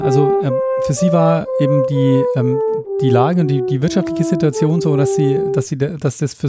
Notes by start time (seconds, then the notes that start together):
0.00 G4
0.47 C5
0.96 D5
1.44 C5
1.91 B4
2.37 A4
2.84 G4
3.32 F#4
3.81 E4
4.51 A4
4.70 G4